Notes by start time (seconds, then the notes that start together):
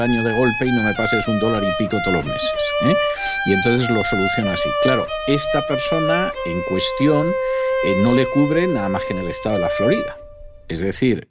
0.00 G#5
0.65 G5
0.95 F5
1.24 D#5
1.90 F5
2.26 D#5
2.55 D5
3.16 G5
3.80 F5
4.42 D5
5.08 D#5
5.70 D5
6.34 C5
9.49 D5